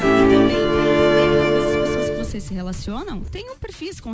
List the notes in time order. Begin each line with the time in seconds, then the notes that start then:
0.00 A2 C#4 G4 E5
0.30 D5
0.50 D3 A3 F4